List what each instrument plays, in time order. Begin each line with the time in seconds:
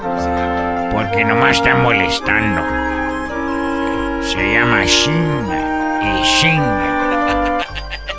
0.00 bassoon F3, clarinet C4, oboe A4, flute F5
1.08 bassoon A#3, clarinet C#4, oboe A#4
2.19 bassoon C4, clarinet D#4, oboe G#4, flute G#5
3.28 bassoon C#4, clarinet E4, oboe A#4
4.34 bassoon D4, clarinet F4
5.44 clarinet D#4, bassoon D#4, flute G5
6.03 oboe C5
6.54 bassoon B3, clarinet D4, oboe D5
7.10 flute F5